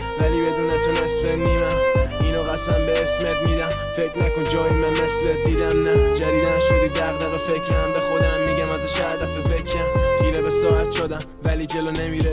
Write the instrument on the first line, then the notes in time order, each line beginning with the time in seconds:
violin
0.00 A#4
1.37 C5
2.10 D5
4.13 A#4
5.52 G#4
6.21 C5
6.88 C#5
9.65 C5
10.35 G#4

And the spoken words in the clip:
ولی بدون تو نصف نیمم اینو قسم به اسمت میدم. فکر نکن جایی من مثل دیدم نه. جریدن شدی دغدغه فکرم. به خودم میگم از شهر دفعه بکن. خیره به ساعت شدم. ولی جلو نمیره.